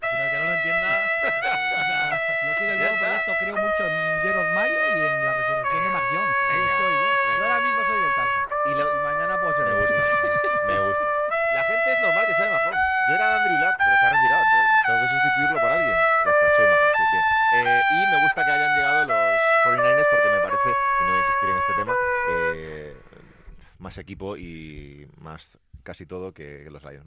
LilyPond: \new Staff \with { instrumentName = "trumpet" } { \time 4/4 \tempo 4 = 85 e''2 fis''4 e''4~ | e''4 dis''2. | cis''1 | d''1 |
e''2 fis''4. g''8 | a''4 fis''4 e''4 d''4 | a''4 g''4 fis''4 e''4 | d''4 cis''2 b'4 | }